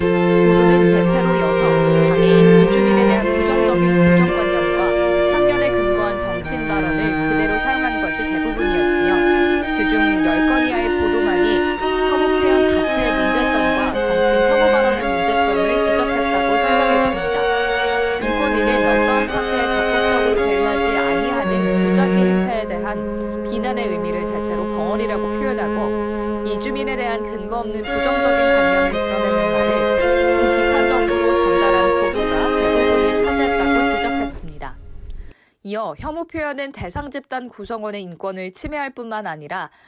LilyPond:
<<
  \new Staff \with { instrumentName = "violin" } { \time 4/4 \tempo 4 = 56 c''1 | d''2 g''2 | gis''4 g''8 gis''8 ais''2 | gis''4 fis''4 f''8 dis''8 f''4 |
fis''4 gis''4 fis''4 f''4 | dis''1~ | dis''2 f''4 dis''4 | f''4 cis''4 dis''4 f''4 | }
  \new Staff \with { instrumentName = "violin" } { \time 4/4 a'4 ais'4 a'8 ais'8 c''4~ | c''8 ais'2.~ ais'8~ | ais'2. dis''4~ | dis''4 c''4 cis''2~ |
cis''4 c''4 dis''4 cis''4~ | cis''4 c''2.~ | c''2 cis''4 c''4~ | c''4 ais'4 gis'2 | }
  \new Staff \with { instrumentName = "viola" } { \time 4/4 f'4 g'2 f'4~ | f'2 dis'2 | f'4 dis'4 f'4 fis'4 | dis'4 gis'2. |
ais'4 dis'4 gis'2 | ais'4 gis'2.~ | gis'1 | f'2 dis'4 cis'4 | }
  \new Staff \with { instrumentName = "cello" } { \time 4/4 f4. e8 f8 g8 a8 f8 | ais4 ais,4 dis4 dis'4 | d'4 dis'4 d'4 dis'4 | c'4 gis4 cis'4. c'8 |
ais4 gis4 c'4 cis'4 | fis4 gis2.~ | gis2 cis'4 gis4 | a4 ais4 c'4 cis'4 | }
>>